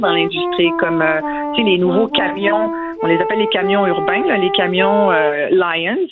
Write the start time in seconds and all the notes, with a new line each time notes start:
0.00 G4
0.31 F4
0.60 E4
1.17 D4
1.81 C4
2.09 D4
2.38 E4
2.96 A4
3.56 G4
4.74 A4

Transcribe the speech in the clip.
dans l'industrie, comme euh, tu sais, les nouveaux camions, on les appelle les camions urbains, les camions euh, Lions.